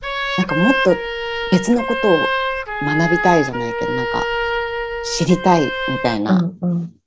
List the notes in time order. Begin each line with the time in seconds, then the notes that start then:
0.02 C#5
0.47 C5
0.88 A#4
1.77 C5
2.66 G#4
3.52 A#4
5.28 C5